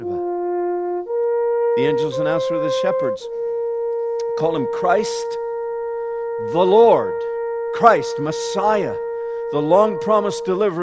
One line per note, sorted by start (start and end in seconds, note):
0.00 1.06 F4
1.06 2.11 A#4
2.11 3.18 C5
3.20 10.69 A#4